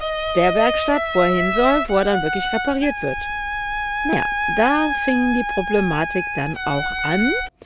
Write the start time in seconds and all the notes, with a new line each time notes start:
0.00 D#5
0.94 E5
1.88 F#5
2.80 G#5
6.55 F#5